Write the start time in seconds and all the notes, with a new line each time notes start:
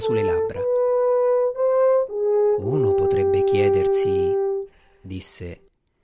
0.00 A4
0.54 B4
1.54 C5
2.09 G#4
2.61 G4